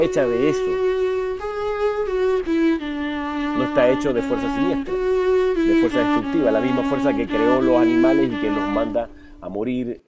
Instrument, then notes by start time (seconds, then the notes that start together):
viola
0.00 F#4
1.39 G#4
2.06 F#4
2.46 E4
2.79 D4
4.14 C#4
4.87 F#4
5.55 E4
5.90 D4
6.22 C#4
7.29 D4
7.60 E4
8.29 D4